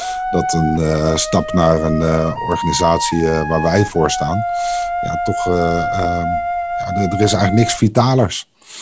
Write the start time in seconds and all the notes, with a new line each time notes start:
0.00 F#5
0.80 D#5
2.35 A#5
3.11 G#5
3.93 F#5
4.29 F5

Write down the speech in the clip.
Dat een stap naar een organisatie waar wij voor staan, ja, toch, ehm, ja, er is eigenlijk niks vitalers.